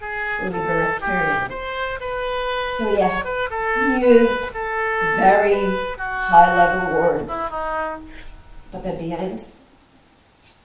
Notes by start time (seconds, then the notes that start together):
0.00 G#4
0.52 A4
1.00 G4
1.49 C5
2.00 B4
3.00 C#5
3.24 B4
3.50 A4
4.01 B4
4.53 A4
5.51 B4
5.97 F#4
7.27 E4
7.50 D#4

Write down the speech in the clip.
libertarian. So yeah, he used very high level words, but at the end,